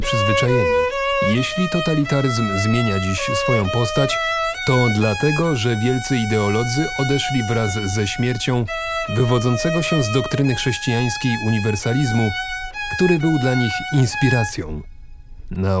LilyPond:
\new Staff \with { instrumentName = "violin" } { \time 4/4 \tempo 4 = 132 cis''4 b'4 cis''4 dis''4~ | dis''8 e''2~ e''8 cis''4 | dis''4 e''4 fis''4 gis''4 | fis''1~ |
fis''2. e''4 | dis''2. gis''4~ | gis''2 fis''2 | gis''4 fis''2 gis''4 | }